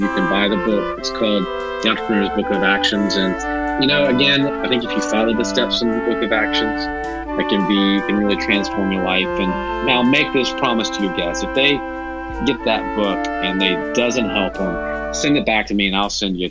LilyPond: <<
  \new Staff \with { instrumentName = "flute" } { \time 4/4 \tempo 4 = 124 c''4. d''8 e''2 | fis''4 g''4 e''4 fis''4 | e''2 d''4 e''4~ | e''4 fis''2 a''4 |
g''2. a''4~ | a''4 g''2.~ | g''2 a''4 f''4 | e''8 d''8 e''4 d''2 | }
  \new Staff \with { instrumentName = "oboe" } { \time 4/4 g'4 a'8 b'8 c''2~ | c''4 b'4 a'2 | b'4 a'8 g'8 fis'4 b'4 | a'2. d''4~ |
d''4 c''2.~ | c''1~ | c''4. ais'8 a'2~ | a'4. g'8 fis'2 | }
  \new Staff \with { instrumentName = "clarinet" } { \time 4/4 e'4 f'4 g'2 | a'4 d'4 e'4 d'4~ | d'4 cis'4 d'2 | cis'4 d'4. e'8 fis'4 |
g'8 f'8 e'2 f'4~ | f'4 e'2.~ | e'2.~ e'8 d'8~ | d'4 cis'4 a2 | }
  \new Staff \with { instrumentName = "bassoon" } { \time 4/4 c'4 f4 c'4 b4 | a4 b4 cis'4 d'4 | g4 a4 b8 a8 g4 | a4 d2 d'4 |
b4 c'8 d'8 e'8 c'8 f8 g8 | a8 f8 c'2.~ | c'2 cis'4 d'4 | a4 a,4 d2 | }
>>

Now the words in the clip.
you can buy the book. It's called The Entrepreneur's Book of Actions and you know, again, I think if you follow the steps in the book of actions, that can be can really transform your life. And now make this promise to your guests: if they get that book and they doesn't help them, send it back to me, and I'll send you a